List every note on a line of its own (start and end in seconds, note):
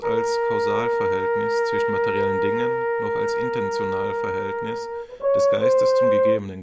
0.01 5.09 A#4
5.09 5.19 B4
5.20 5.60 C#5
5.60 6.39 C5